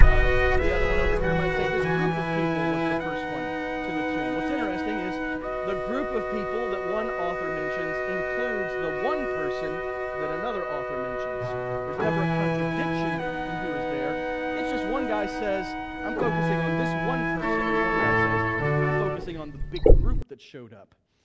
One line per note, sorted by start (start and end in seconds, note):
0.00 0.60 B3
0.00 0.59 F#4
0.00 17.38 B4
0.00 0.57 D#5
0.57 0.90 G#3
0.57 1.20 G#4
0.57 1.17 E5
0.90 1.20 F#3
1.20 1.51 E3
1.20 2.10 F#4
1.20 1.82 F#5
1.51 1.81 D#3
1.82 3.01 E3
1.82 2.99 G#5
2.12 3.00 E4
2.99 11.39 B3
2.99 5.40 D#4
2.99 5.39 F#5
5.41 12.00 F#4
5.41 12.00 D#5
11.39 12.00 B2
12.00 13.18 E3
12.00 13.20 E4
12.00 13.18 G#5
13.18 16.18 B3
13.18 16.20 D#4
13.18 16.18 F#5
16.20 17.40 E3
16.20 18.60 E4
16.20 17.40 G#5
17.40 18.00 A3
17.40 19.21 A4
17.40 18.60 C#5
18.01 18.59 A2
18.59 19.19 D3
18.59 19.23 F#4
18.59 19.20 D5